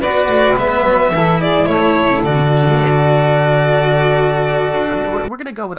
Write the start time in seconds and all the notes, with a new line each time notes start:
0.00 B3 F#4 B4 D5
0.27 A3
0.56 G#3 B3 E5
0.83 F#3
1.11 E3 E4 A4
1.40 G#4 D5
1.65 A3 A4 C#5
2.23 D3 F#4 D5
4.72 D4